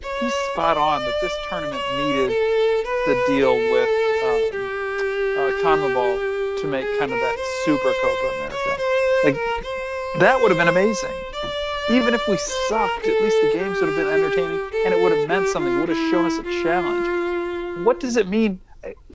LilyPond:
\new Staff \with { instrumentName = "violin" } { \time 4/4 \tempo 4 = 106 cis''4 d''2 cis''4 | a'4 b'4 a'2 | g'1 | gis'8 ais'8 c''2 cis''8 c''8~ |
c''8 ais'8 c''2. | d''2 c''8 ais'8 a'4 | g'2 a'4 g'8 f'8 | e'4 f'2. | }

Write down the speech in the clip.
he's spot on that this tournament needed the deal with um, uh, CONMEBOL to make kind of that super Copa America. Like that would have been amazing. Even if we sucked, at least the games would have been entertaining and it would have meant something. It would have shown us a challenge. What does it mean?